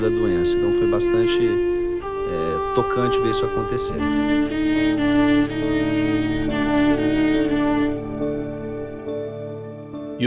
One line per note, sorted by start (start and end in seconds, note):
0.00 2.00 F4
2.02 3.98 G4
3.98 4.48 D4
4.50 4.97 D#4
4.97 5.47 D4
5.49 6.49 D#4
6.50 6.97 D4
6.97 7.47 D#4
7.50 8.00 D4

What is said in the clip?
da doença. Então foi bastante é, tocante ver isso acontecer. E